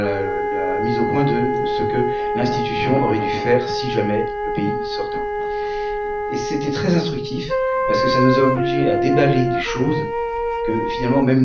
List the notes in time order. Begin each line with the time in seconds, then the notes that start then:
0.00 G#4
7.49 C5
8.55 F4
9.65 A#4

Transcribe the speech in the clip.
la, mise au point de ce que l'institution aurait dû faire si jamais le pays sortait. Et c'était très instructif, parce que ça nous a obligés à déballer des choses que finalement même